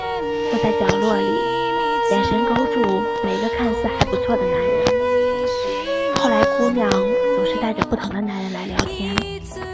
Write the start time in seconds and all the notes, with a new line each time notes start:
0.00 A#4
4.06 B4
5.85 C#5
6.75 B4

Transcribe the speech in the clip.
坐在角落里，眼神勾住每个看似还不错的男人。后来姑娘总是带着不同的男人来聊天，